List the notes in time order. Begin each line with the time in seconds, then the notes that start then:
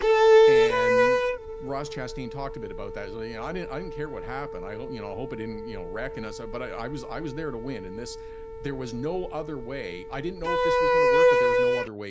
0.01 A4
0.69 B4
1.36 A4
10.44 B4